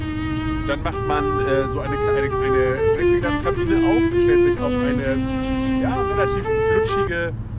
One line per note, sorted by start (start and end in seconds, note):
0.00 0.91 D#4
0.92 1.83 G4
1.85 2.30 G#4
2.30 2.76 G4
2.76 2.99 A4
2.99 3.21 F4
3.22 3.43 D4
3.43 3.55 G4
3.57 3.66 F4
3.66 4.11 E4
4.11 4.56 F4
4.56 5.02 B3
5.05 5.95 C4
5.95 6.40 G4
6.44 6.88 A4
6.88 7.07 G4